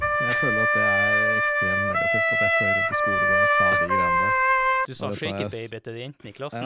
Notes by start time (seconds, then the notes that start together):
0.00 D5
1.94 E5
2.91 D5
3.89 C5